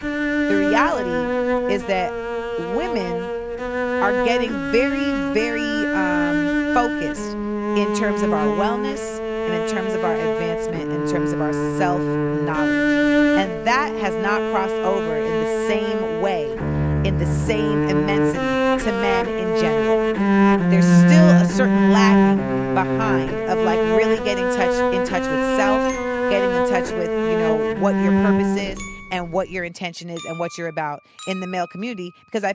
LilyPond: \new Staff \with { instrumentName = "cello" } { \time 4/4 \tempo 4 = 67 d'4 b4 ais2 | b4 cis'4 d'2 | gis2 a2 | d2 d'4 a4~ |
a2~ a8 d,4 d8~ | d8 c'8 ais8 a4 g8 f4 | g4 c4 a4 b4 | c'4 b4 a4 g4 | }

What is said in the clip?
The reality is that women are getting very, very um, focused in terms of our wellness and in terms of our advancement, in terms of our self knowledge. And that has not crossed over in the same way, in the same immensity to men in general. There's still a certain lagging behind of like really getting touch in touch with self getting in touch with, you know, what your purpose is and what your intention is and what you're about in the male community because I